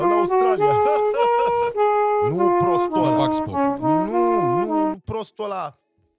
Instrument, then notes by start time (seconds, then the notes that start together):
saxophone
0.00 F4
0.27 F#4
0.56 G#4
1.14 A#4
1.74 G#4
2.34 F4
2.89 D#4
3.49 C#4
3.79 D#4
4.09 F4
4.66 D#4